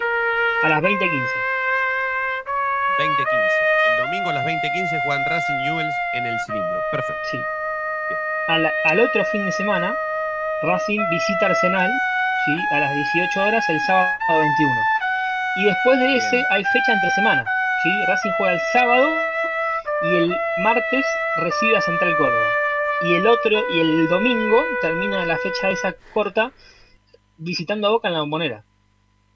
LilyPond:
\new Staff \with { instrumentName = "trumpet" } { \time 4/4 \tempo 4 = 74 ais'4 c''2 cis''4 | dis''4 f''2. | dis''1~ | dis''4. e''4 fis''4 gis''8~ |
gis''4. a''4 fis''4.~ | fis''8 g''4 fis''4 e''4.~ | e''8 d''8 e''4. d''4.~ | d''4 b'2. | }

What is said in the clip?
A las 20.15. 20.15. El domingo a las 20.15 juegan Racing Newells en el cilindro. Perfecto. Sí. Bien. Al, al, otro fin de semana, Racing visita Arsenal, ¿sí? A las 18 horas el sábado 21. Y después de Bien. ese hay fecha entre semana, ¿sí? Racing juega el sábado y el martes recibe a Central Córdoba. Y el otro, y el domingo termina la fecha esa corta visitando a Boca en la bombonera.